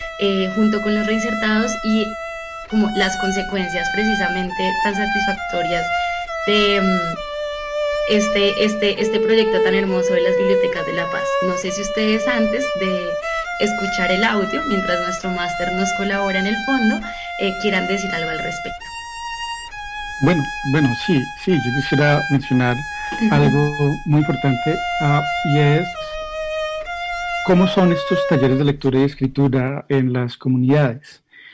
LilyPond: \new Staff \with { instrumentName = "violin" } { \time 4/4 \tempo 4 = 67 e''2. fis''4 | g''4 a''8 g''8 f''4 e''4 | d''2 a'4 b'4 | cis''4 d''4.~ d''16 e''16 f''4 |
e''4 f''4 g''4 f''4~ | f''4 ais''4 gis''2 | g''4 gis''2 f''4~ | f''4 dis''4 f''8. dis''16 cis''4 | }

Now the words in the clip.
eh, junto con los reinsertados y como las consecuencias precisamente tan satisfactorias de, mm, este, este, este proyecto tan hermoso de las bibliotecas de La Paz. No sé si ustedes antes de escuchar el audio, mientras nuestro máster nos colabora en el fondo, eh, quieran decir algo al respecto. Bueno, bueno, sí, sí, yo quisiera mencionar algo muy importante ah, y es cómo son estos talleres de lectura y escritura en las comunidades.